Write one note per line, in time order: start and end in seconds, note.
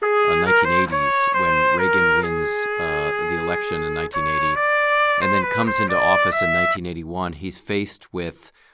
0.01 0.45 G#4
0.45 0.64 A#4
0.64 0.86 C5
0.90 1.34 C#5
1.34 1.78 C5
1.78 2.22 A#4
2.22 4.11 G#4
4.13 4.55 C#5
4.55 5.21 D5
5.21 5.42 C5
5.42 5.64 B4
5.66 5.88 C5
5.88 6.32 D5
6.32 6.76 E5